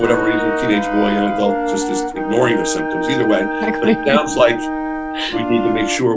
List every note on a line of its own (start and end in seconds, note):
0.00 0.37 B3
0.00 1.41 D#4
0.00 0.71 F#4
0.00 0.71 D#5
0.37 0.71 A#3
0.71 1.41 G#3
0.71 1.43 B4
0.71 1.77 F5
1.41 2.12 A#3
1.41 2.12 D4
1.41 5.99 A#4
1.78 2.13 F#5
2.12 4.59 D#3
2.12 5.28 D#4
2.12 5.31 G5
4.59 5.30 D#4
5.28 5.99 D4
5.28 5.98 F4
5.28 5.99 F5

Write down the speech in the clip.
whatever reason, a teenage boy, young adult, just is ignoring their symptoms. Either way, exactly. but it sounds like we need to make sure